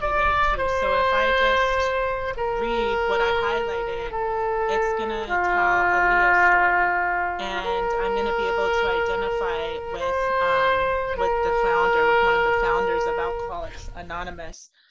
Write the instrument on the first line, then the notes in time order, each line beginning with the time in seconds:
oboe
0.00 D5
0.57 C5
2.36 A#4
4.11 A4
5.27 F4
7.64 A#4
9.99 C5
11.17 A#4